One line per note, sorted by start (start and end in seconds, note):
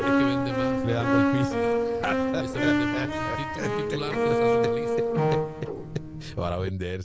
0.00 0.49 C#4
0.49 1.00 C4
1.01 1.51 C#4
1.51 2.02 A#3
2.03 2.54 C4
2.57 3.08 D4
3.08 3.60 D#4
3.60 4.12 G#3
4.13 5.16 A#3
5.16 5.68 D#3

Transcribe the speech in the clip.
es que vende más. le dan golpes. sí. Ese vende más. Un, titu- un titular sensacionalista. para vender,